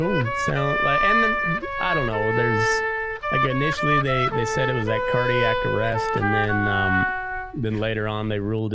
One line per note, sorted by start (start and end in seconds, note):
0.00 0.24 B4
0.24 0.51 C#5
0.55 1.61 D5
1.61 2.11 C#5
2.11 3.19 A4
3.22 3.48 D5
3.48 3.75 C#5
3.76 4.03 D5
4.06 4.31 E5
4.31 4.85 A4
4.85 5.93 B4
5.93 6.20 A4
6.20 6.47 G4
6.47 7.55 F#4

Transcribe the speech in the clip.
oh, sound like, and then I don't know. There's like initially they they said it was like cardiac arrest, and then um then later on they ruled